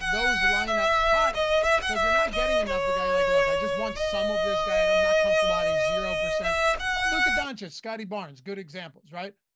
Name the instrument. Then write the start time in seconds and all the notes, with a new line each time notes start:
violin
0.00 F#5
0.67 E5
1.34 D#5
1.63 E5
1.82 F#5
1.95 E5
2.32 D#5
2.66 C#5
3.96 D#5
6.43 E5
6.79 F#5